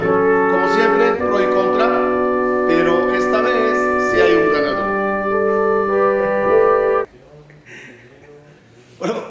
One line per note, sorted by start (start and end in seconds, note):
0.00 1.17 F#3
0.00 1.18 C#4
0.00 1.18 A4
0.00 0.60 A4
0.61 1.18 G#4
1.17 4.11 B3
1.17 5.88 D4
1.17 4.69 F#4
1.17 7.05 D5
4.13 4.68 A3
4.68 6.44 G3
4.68 5.28 G4
5.30 5.88 A4
5.88 7.05 G4
5.88 7.05 B4
6.47 7.05 A3